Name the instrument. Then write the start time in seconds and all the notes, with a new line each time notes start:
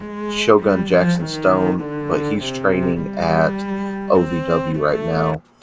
cello
0.00 G#3
0.61 G3
0.90 F3
1.19 D#3
1.79 D3
2.39 C3
2.96 G3
4.17 C4
4.75 A3